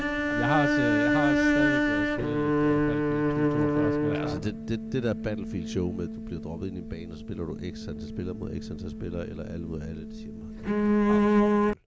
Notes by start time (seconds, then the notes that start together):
0.00 D4
2.21 D3
4.37 A3
10.67 G#3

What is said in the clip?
Jeg har også, øh, jeg har også stadigvæk øh, spillet lidt Battlefield 2042, som jeg Men altså, det, det, det der Battlefield show med, at du bliver droppet ind i en bane, og så spiller du x antal spillere mod x antal spillere, eller alle mod alle, det siger mig absolut nul.